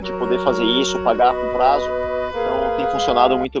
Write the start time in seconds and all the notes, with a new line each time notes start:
0.00 F#3 F#4 A#4 C#5
1.15 B3 B4 D#5
2.32 A#3 G#4 F5
2.93 G#3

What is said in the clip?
de poder fazer isso, pagar com prazo. Então tem funcionado muito